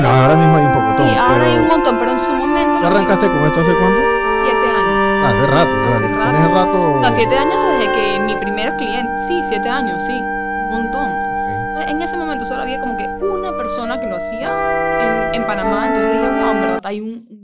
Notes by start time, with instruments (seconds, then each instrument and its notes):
0.00 bassoon E4, clarinet G4, oboe C5, flute G5
0.60 bassoon C4, clarinet E4
1.21 clarinet F4, bassoon F4, flute A5
1.81 bassoon E4
2.41 bassoon D4, oboe D5
3.01 bassoon C4
3.60 bassoon A#3, clarinet G4, flute A#5
4.22 bassoon A3
4.83 bassoon G3
5.45 bassoon C4
6.01 bassoon D4, flute A5
7.22 bassoon D3, clarinet F#4, oboe C5
7.83 flute G5
8.42 bassoon G3, clarinet D4, oboe A#4
13.20 flute D5
13.81 flute E5
14.40 bassoon E3, oboe G4
15.61 bassoon A3, clarinet C#4, oboe A4
16.21 oboe G4